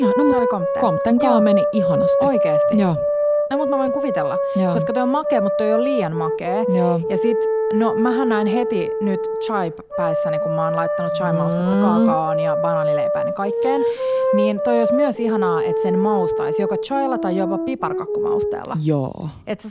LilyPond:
\new Staff \with { instrumentName = "horn" } { \time 4/4 \tempo 4 = 103 b'4 cis''4 d''4 cis''4 | d''8. cis''16 d''4 cis''2~ | cis''4 d''4. a'8 b'4 | a'1~ |
a'4 d''2. | b'8 c''8 d''2 ais'4 | c''4 d''4 a'2~ | a'4 e'4. fis'8 gis'4 | }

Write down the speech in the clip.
jaa, no Se oli Compte. Compten kaa Joo. meni ihanasti. oikeasti. Joo. No mutta mä voin kuvitella, Joo. koska toi on makea, mutta toi on liian makea. Joo. Ja sit, no mähän näin heti nyt chai päissäni, kun mä oon laittanut chai maustetta mm. kaakaoon ja banaanileipään ja kaikkeen. Niin toi olisi myös ihanaa, että sen maustaisi joko chailla tai jopa piparkakkumausteella. Joo. Että sä